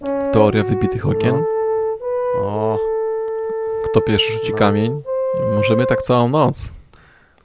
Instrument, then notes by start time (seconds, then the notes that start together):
horn
0.01 C#4
0.48 F#4
1.03 A4
2.00 B4
2.52 A4
5.04 C5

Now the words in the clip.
Teoria wybitych okien. No. O, Kto pierwszy rzuci No. kamień? Możemy tak całą noc.